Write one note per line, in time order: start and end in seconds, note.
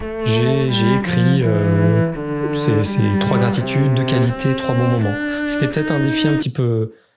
0.00 0.68 A3
0.68 1.03 G3
1.05 1.41 F3
1.43 2.14 E3
2.15 2.85 D3
2.85 3.56 G3
3.59 4.29 C3
4.29 5.00 C4
5.01 5.72 D4
5.73 6.43 D#4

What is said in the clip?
j'ai écrit euh, ces, trois gratitudes, deux qualités, trois bons moments. C'était peut-être un défi un petit peu